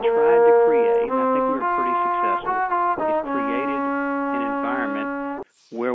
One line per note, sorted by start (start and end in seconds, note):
0.00 1.08 A#3
1.08 1.60 C4
1.60 2.41 F4
2.45 2.70 F#4
2.70 2.97 F4
2.99 3.24 D#4
3.24 5.42 C#4